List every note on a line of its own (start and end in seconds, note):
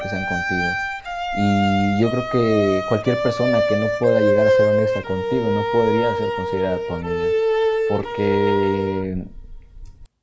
0.00 1.00 G5
1.05 2.03 F5
2.03 3.03 D#5
3.04 4.03 D5
4.03 5.03 C5
5.03 7.01 A#4
7.01 8.01 A4
8.03 9.03 A#4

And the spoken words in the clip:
que sean contigo. Y yo creo que cualquier persona que no pueda llegar a ser honesta contigo no podría ser considerada tu amiga. Porque,